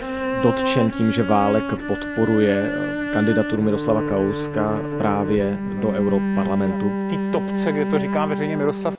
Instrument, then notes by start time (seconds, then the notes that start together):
cello
0.00 C4
0.90 C#4
1.80 D4
3.58 D3
5.39 G3